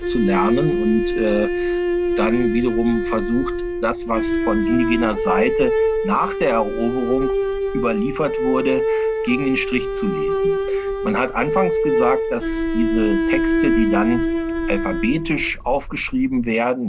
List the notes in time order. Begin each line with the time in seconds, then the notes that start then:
0.00 F4
4.13 E4
5.13 A4
6.19 G4
8.25 A4
9.27 G4
11.37 A4
12.39 E4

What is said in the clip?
zu lernen und äh, dann wiederum versucht, das, was von indigener Seite nach der Eroberung überliefert wurde, gegen den Strich zu lesen. Man hat anfangs gesagt, dass diese Texte, die dann alphabetisch aufgeschrieben werden,